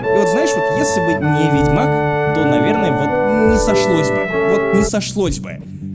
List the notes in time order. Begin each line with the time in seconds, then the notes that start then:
0.00 A3 E4 C#5 A5
1.21 D3 D4 A4 F#5
2.45 D4
2.77 C#4
3.09 B3 B4
3.37 A3
3.66 G3 E5
4.29 A3 C#4 A4
4.59 G4